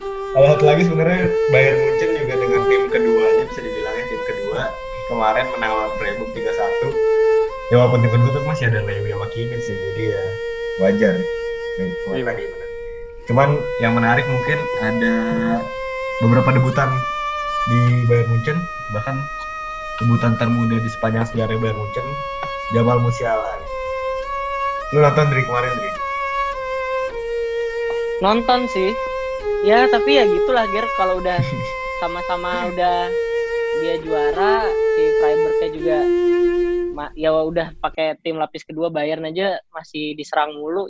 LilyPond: \new Staff \with { instrumentName = "viola" } { \time 4/4 \tempo 4 = 52 g'4 a'4 g'8 a'8 b'4 | c''4. ais'8 a'8 c''4 ais'8~ | ais'2.~ ais'8 b'8~ | b'4. c''4 d''4 dis''8~ |
dis''2~ dis''8 cis''4.~ | cis''8 c''8 cis''8 dis''4 cis''8 c''8 ais'8~ | ais'8 c''4 gis'4 cis''8 c''4~ | c''8 ais'4 a'16 g'16 a'4 f'4 | }